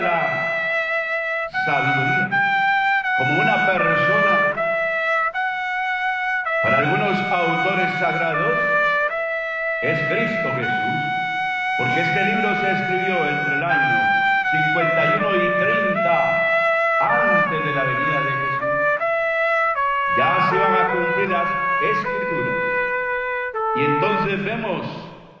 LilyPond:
\new Staff \with { instrumentName = "trumpet" } { \time 4/4 \tempo 4 = 79 e''2 fis''4 g''4 | fis''4 d''4 e''4 fis''4~ | fis''8 e''8 fis''2 d''4 | e''2 fis''2~ |
fis''2 g''4 fis''8 e''8 | d''4 e''4. d''8 cis''4~ | cis''8 d''8 e''4 cis''4 a'8 b'8 | cis''4 b'2 a'4 | }